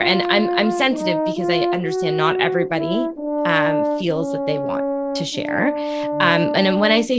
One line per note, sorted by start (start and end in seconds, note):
0.00 0.89 F4
0.90 1.35 D#4
1.35 1.79 F4
1.79 2.69 F#4
2.70 3.15 E4
3.16 4.06 D4
4.07 5.31 C#4
5.32 7.11 D4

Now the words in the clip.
and i'm i'm sensitive because i understand not everybody um feels that they want to share mm-hmm. um and when i say